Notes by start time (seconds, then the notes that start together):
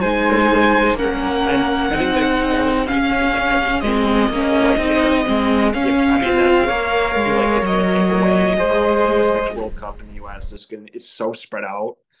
0.00 G#3 D#4 C5 G#5
0.94 A#3 C#4 A#4 F#5
1.90 C4 D#4 G#4
2.87 C#4 F5
3.80 G#3 C4 D#5
4.29 A#3 C#4
4.77 C4 D#4
5.24 G#3 C4
5.73 C#4 F5
6.22 C4 F4
6.65 A#3 A#4 C#5
7.15 G#3
7.62 F#3 D#5
8.56 G#3 G#4 C5